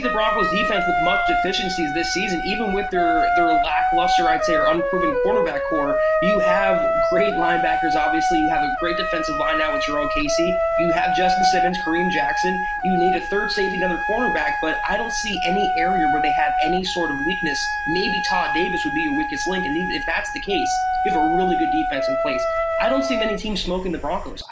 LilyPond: \new Staff \with { instrumentName = "flute" } { \time 4/4 \tempo 4 = 82 dis''4 f''4 fis''2 | f''4 fis''4 dis''8 cis''8 b'8 cis''8 | dis''4 e''4 fis''2 | dis''2 e''4 fis''4 |
gis''4. fis''8 gis''2~ | gis''4 fis''2 gis''4~ | gis''1 | fis''2 e''2 | }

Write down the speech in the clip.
the Broncos defense with much deficiencies this season, even with their, their lackluster, I'd say, or unproven cornerback core. You have great linebackers, obviously. You have a great defensive line now with Jurrell Casey. You have Justin Simmons, Kareem Jackson. You need a third safety, another cornerback, but I don't see any area where they have any sort of weakness. Maybe Todd Davis would be your weakest link. And even if that's the case, you have a really good defense in place. I don't see many teams smoking the Broncos.